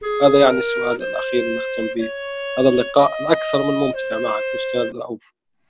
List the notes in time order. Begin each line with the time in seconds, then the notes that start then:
0.01 G#4
0.48 A#4
0.99 C5
1.98 C#5
2.96 D#5
3.93 C5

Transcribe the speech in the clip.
هذا يعني السؤال الأخير نختم به. هذا اللقاء الأكثر من ممتع معك أستاذ رؤوف.